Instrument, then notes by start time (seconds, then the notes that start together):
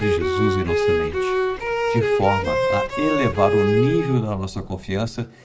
violin
0.00 G#4
0.20 F#4
0.66 G#4
1.13 F#4
1.60 A#4
2.01 G#4
2.22 A#4
2.44 C5
2.89 C#5
3.35 G#4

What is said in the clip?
de Jesus em nossa mente, de forma a elevar o nível da nossa confiança